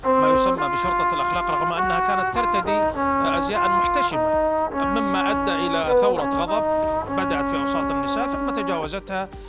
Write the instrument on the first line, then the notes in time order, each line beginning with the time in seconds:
trombone
0.03 C4
0.57 F4
1.77 F#4
2.35 F4
2.66 D#4
2.94 C#4
3.53 F4
4.11 D#4
4.71 C#4
5.85 B3
6.20 C#4
6.46 D#4
7.06 C#4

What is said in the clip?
ما يسمى بشرطة الأخلاق رغم أنها كانت ترتدي أزياء محتشمة. مما أدى إلى ثورة غضب. بدأت في أوساط النساء ثم تجاوزتها